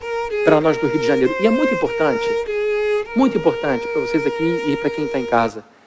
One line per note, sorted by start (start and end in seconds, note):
0.01 0.30 A#4
0.30 0.60 G#4
0.62 1.23 A#4
1.23 1.84 C5
1.84 2.45 A#4
2.46 3.05 G#4
3.05 5.50 A#4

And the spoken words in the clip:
para nós do Rio de Janeiro. E é muito importante, muito importante para vocês aqui e para quem está em casa,